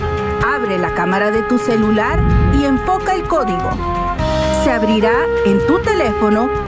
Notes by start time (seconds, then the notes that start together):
0.00 G#4
3.34 F#4
3.77 F4
4.17 D#4
5.00 A#4
5.85 G#4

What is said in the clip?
Abre la cámara de tu celular y enfoca el código. Se abrirá en tu teléfono